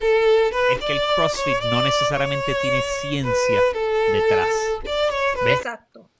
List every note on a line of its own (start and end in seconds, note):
0.00 0.51 A4
0.51 0.78 B4
0.80 1.34 D5
1.35 1.60 C#5
1.60 2.12 D5
2.12 3.19 C#5
3.23 3.73 B4
3.73 4.80 A4
4.86 5.10 D5
5.10 5.35 C#5
5.35 5.62 B4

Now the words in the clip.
es que el CrossFit no necesariamente tiene ciencia detrás. ¿Ves? Exacto.